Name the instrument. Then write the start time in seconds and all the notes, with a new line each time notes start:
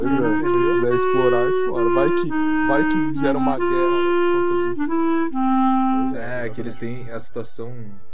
clarinet
0.00 C#4
0.20 D#4
0.42 F4
0.87 F#4
1.73 F4
2.26 D#4
3.13 C#4
3.33 C4
3.57 F4
4.75 D4
4.87 E4
5.30 C4